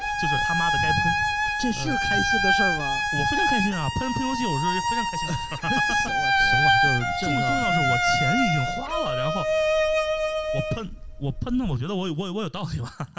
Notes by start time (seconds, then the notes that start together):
0.00 G#5
1.85 G5
2.79 G#5
3.71 A#5
5.62 G#5
6.07 G5
7.00 F5
8.89 D#5